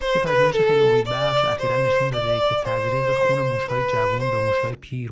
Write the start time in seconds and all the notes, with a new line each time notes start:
0.00 C5
0.26 B4
0.52 A4
1.05 D5
1.59 C5
2.12 D5
2.64 C5
3.68 B4
4.20 C5